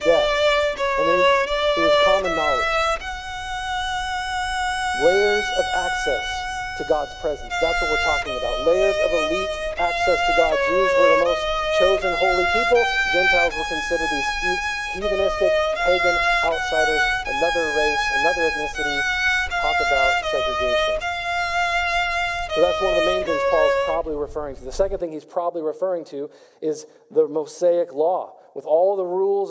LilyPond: \new Staff \with { instrumentName = "violin" } { \time 4/4 \tempo 4 = 80 d''4 cis''4 d''4 e''4 | fis''1~ | fis''2 f''4 dis''4~ | dis''4 f''4 cis''4 dis''4 |
f''4 g''4 gis''2 | dis''4 f''4 fis''4 gis''4~ | gis''4 fis''4 f''4 dis''4 | f''2 dis''4 cis''4 | }